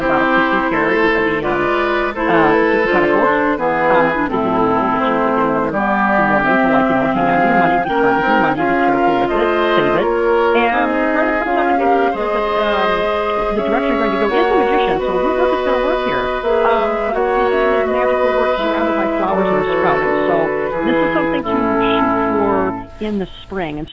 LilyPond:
<<
  \new Staff \with { instrumentName = "flute" } { \time 4/4 \tempo 4 = 84 c''2 d''4 c''8 b'8 | c''4 b'4 a'4 c''4 | d''4 e''4 f''4 g''4 | f''4 dis''4 cis''4 dis''4 |
f''4 dis''2 e''4 | fis''4 dis''2 e''4 | fis''8 e''8 dis''4 e''4 d''8 cis''8 | b'2 a'2 | }
  \new Staff \with { instrumentName = "oboe" } { \time 4/4 g'4 a'4 b'4 a'4~ | a'4 gis'4 e'2 | g'2 gis'4 ais'4 | gis'8 ais'8 c''4 ais'4 gis'4~ |
gis'8 ais'8 c''2 cis''4~ | cis''4 b'2. | cis''4 b'2 a'4~ | a'4 gis'4 e'2 | }
  \new Staff \with { instrumentName = "clarinet" } { \time 4/4 e'2 f'4 e'4 | f'8 d'8 b8 c'16 d'16 c'2 | b4 c'2 cis'8 dis'8 | f'2. dis'4 |
f'8 g'8 gis'2. | fis'2. gis'4 | fis'2 e'4 fis'4~ | fis'4 e'4 cis'2 | }
  \new Staff \with { instrumentName = "bassoon" } { \time 4/4 c'4 a4 gis4 a4 | d4 e4 a,4 a4 | g4 c'4 f4 ais8 c'8 | cis'4 a4 ais4 c'4 |
cis'4 gis2 cis'4 | ais4 b2 ais8 gis8 | ais4 b4 gis4 fis8 e8 | d4 e4 a,2 | }
>>